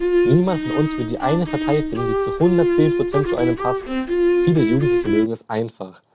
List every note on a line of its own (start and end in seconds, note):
0.00 0.46 F4
0.47 1.19 D#4
1.20 1.44 D4
1.46 1.94 D#4
1.95 2.40 G4
2.40 3.12 F4
3.12 3.24 G4
3.25 3.37 F4
3.38 3.57 E4
3.57 3.81 G4
3.86 4.07 C4
4.07 4.55 F4
4.56 4.80 E4
4.80 5.04 F4
5.05 5.26 E4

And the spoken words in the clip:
Niemand von uns wird die eine Partei finden, die zu 110% zu einem passt. Viele Jugendliche mögen es einfach.